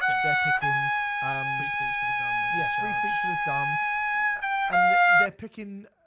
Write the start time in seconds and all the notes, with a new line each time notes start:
0.00 F#5
0.61 G#5
4.41 G5
4.72 F5